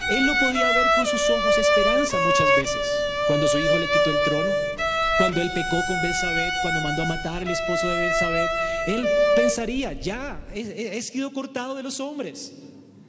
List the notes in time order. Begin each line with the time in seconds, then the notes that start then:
0.00 F#5
0.54 E5
1.04 D5
2.10 C#5
2.63 D5
4.78 E5
5.32 F#5
7.45 E5
9.02 D5